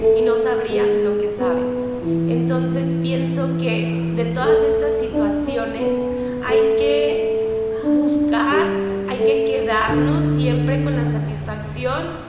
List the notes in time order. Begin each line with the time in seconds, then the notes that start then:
0.00 A3
0.69 G#3
1.38 B3
2.02 E3
4.42 A3
5.13 D4
5.44 C#4
5.78 B3
6.47 A3
7.83 D4
8.50 G3
9.17 A3
9.87 D3